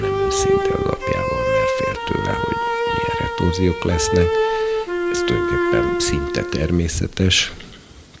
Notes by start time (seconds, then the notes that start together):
0.00 G4
1.00 C5
1.94 A#4
3.90 A4
4.86 F4